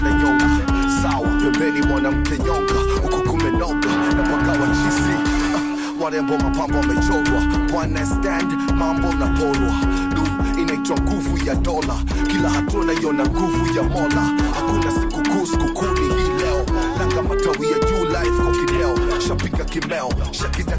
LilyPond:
\new Staff \with { instrumentName = "clarinet" } { \time 4/4 \tempo 4 = 99 d'4 cis'4 d'2 | g'4 fis'8 e'8 d'2~ | d'2 cis'4 d'4~ | d'4 cis'2.~ |
cis'1 | d'4 e'8 d'8 e'4 d'4 | e'4 d'8 e'8 fis'4. e'8 | fis'8 g'8 a'4 f'2 | }